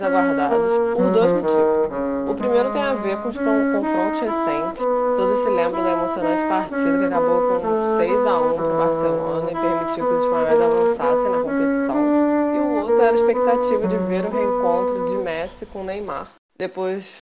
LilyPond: \new Staff \with { instrumentName = "bassoon" } { \time 4/4 \tempo 4 = 126 cis'4 ais4 fis8 f8 dis4 | cis4 gis2 cis'4 | dis'4 e'4 b2 | e'4 dis'4 cis'4 b4 |
a4 b4 e2 | e'4 b4 ais4 b4 | cis'4 d'2 ais4 | b4 fis4 b2 | }